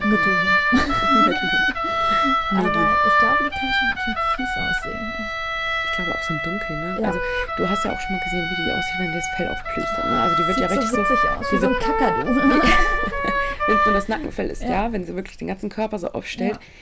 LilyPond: \new Staff \with { instrumentName = "oboe" } { \time 4/4 \tempo 4 = 137 d''2 e''4 fis''4 | e''2 d''2 | g''4 fis''8 e''8 fis''4 e''4~ | e''1 |
b'4 e''4 fis''2~ | fis''2 e''2~ | e''4 d''4 cis''8 b'8 a'4 | d''2 cis''4 d''4 | }